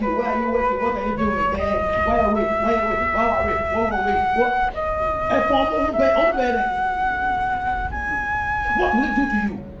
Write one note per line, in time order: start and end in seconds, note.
0.01 1.17 B4
1.17 1.56 C#5
1.58 2.35 D#5
2.35 3.91 E5
3.91 4.70 F#5
4.73 5.92 D#5
5.92 6.32 E5
6.32 7.89 F#5
7.90 9.48 G#5